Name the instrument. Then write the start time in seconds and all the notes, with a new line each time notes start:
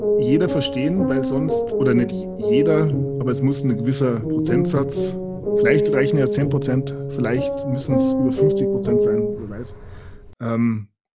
tuba
0.00 G#3
0.47 C#4
0.98 C4
1.48 A#3
1.70 G#3
1.94 F#3
2.41 G#3
2.92 C#3
4.22 D#3
4.47 F3
4.74 C#3
4.94 F#3
5.45 G#3
6.42 C#3
7.35 C#4
7.89 C4
8.36 G3
8.85 G#3